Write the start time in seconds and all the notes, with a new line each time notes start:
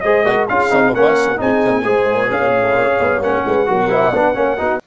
0.00 G#3 G#4 C5 D#5
0.25 F#4 A#4
0.48 C#4 F4 G#4 F5
0.70 C4 D#4
0.94 A#3 C#4 A#4 F#5
1.37 C4 D#4 G#4 G#5
1.84 G#3 G#4 C5
2.29 C#4 C#5 F5
3.00 B3
3.21 A#3 C#4 F#5
3.45 G#3 B4
3.66 F#3 F#4 A#4
3.89 E4
4.12 B3 D4 B4
4.34 A#3 C#4 C#5
4.57 B3 D#4 F#4